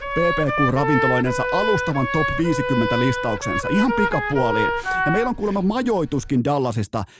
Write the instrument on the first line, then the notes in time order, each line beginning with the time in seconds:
oboe
0.00 C#5
0.46 D5
0.75 A4
1.25 B4
1.93 C#5
2.43 B4
3.40 C#5
3.62 B4
3.87 A#4
4.10 G#4
4.34 A#4
4.83 F#4